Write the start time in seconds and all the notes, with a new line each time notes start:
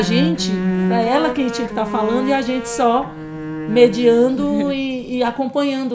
0.00 F3
0.37 F#3
1.03 B3
1.35 A#3
1.69 G#3
2.34 A#3
3.04 D#3